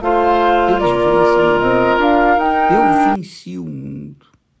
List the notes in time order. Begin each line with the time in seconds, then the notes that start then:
0.00 A3 F4 C5 F5
0.79 A#3 A#4 D5
1.58 C4 D#5
1.98 D4 F5
2.36 D#4 G5
2.76 D4